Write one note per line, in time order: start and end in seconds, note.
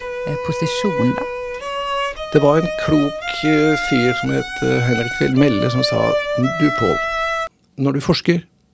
0.00 1.60 B4
1.60 2.14 C#5
2.16 3.21 D#5
3.21 4.26 F5
4.26 5.33 F#5
5.36 6.43 D5
6.43 7.47 E5